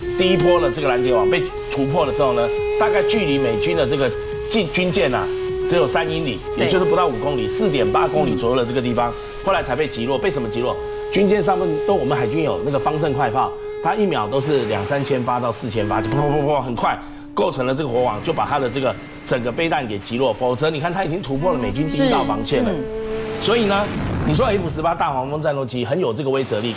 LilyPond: \new Staff \with { instrumentName = "viola" } { \time 4/4 \tempo 4 = 80 f'4 fis'4 gis'2~ | gis'2~ gis'8 fis'4.~ | fis'8 gis'4 fis'2 gis'8~ | gis'1~ |
gis'1~ | gis'4 e'4 d'2~ | d'1~ | d'8 b8 cis'4 a2 | }